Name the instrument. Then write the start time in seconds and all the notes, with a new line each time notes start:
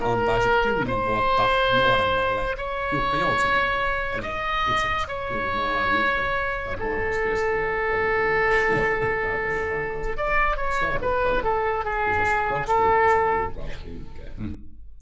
oboe
0.00 A#4
0.87 C5
2.57 C#5
4.22 D#5
5.07 C#5
6.79 A4
10.17 D5
10.56 C#5
11.01 B4
11.43 A4
11.84 G#4
12.67 A4